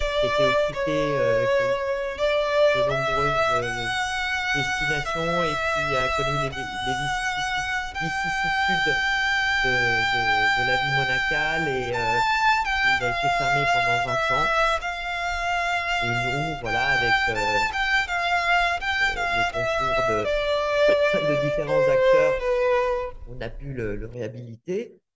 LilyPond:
\new Staff \with { instrumentName = "violin" } { \time 4/4 \tempo 4 = 83 d''4 cis''2 d''4 | e''4 fis''2 e''4~ | e''4 fis''2 g''4~ | g''1~ |
g''8 a''4 g''8 f''4. e''8~ | e''8 f''2~ f''8 g''4 | a''8 g''8 f''4 g''8 f''8 e''4 | d''2 c''4 b'4 | }